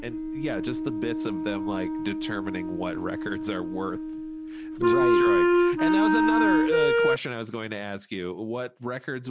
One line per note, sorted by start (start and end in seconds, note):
0.00 4.76 D#4
4.80 5.74 F4
5.74 6.69 D#4
6.69 7.16 A#4